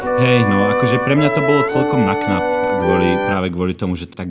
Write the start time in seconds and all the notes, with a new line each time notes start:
0.00 B3 F#4 B4 D5
1.14 C#4 E4 A4 E5
1.68 D4 F#5
2.26 B3 B4
2.81 G3 G5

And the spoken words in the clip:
Hej, no akože pre mňa to bolo celkom naknap kvôli, práve kvôli tomu, že tak